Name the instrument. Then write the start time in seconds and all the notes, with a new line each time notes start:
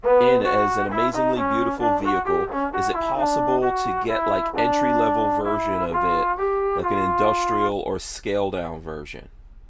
trombone
0.03 B3
0.44 F#4
0.91 E4
1.14 D#4
1.36 C#4
1.80 D4
2.05 F#4
2.25 G4
2.51 C#4
2.73 F#4
2.94 E4
3.16 D4
3.62 F#4
4.08 E4
4.56 D4
5.44 E4
5.93 F4
6.38 G4
6.83 F4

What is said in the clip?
in as an amazingly beautiful vehicle. Is it possible to get like entry level version of it, like an industrial or scale down version?